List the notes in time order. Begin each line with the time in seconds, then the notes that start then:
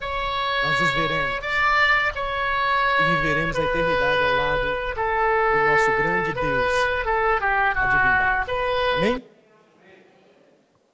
0.00 C#5
1.41 D5
2.15 C#5
3.54 B4
4.96 A4
6.35 B4
7.05 A4
7.41 G4
7.75 F#4
8.47 B4